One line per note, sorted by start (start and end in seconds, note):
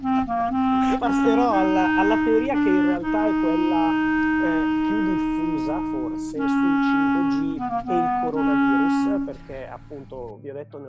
0.00 0.25 C4
0.25 0.50 A#3
0.50 0.99 C4
1.01 1.48 C#4
1.48 2.47 D#4
2.49 2.99 D4
3.00 6.34 D#4
6.35 7.56 C#4
7.56 7.68 B3
7.68 7.81 A#3
7.84 8.31 B3
8.31 9.30 C#4